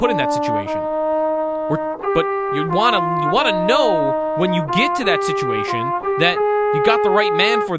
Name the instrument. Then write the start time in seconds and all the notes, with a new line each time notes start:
trombone
0.00 D4
0.65 D#4
2.02 G4
2.69 F4
3.36 D#4
4.67 F4
5.02 G4
5.67 F4
6.03 G4
6.35 G#4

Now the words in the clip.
put in that situation. You want to you want to know when you get to that situation that you got the right man for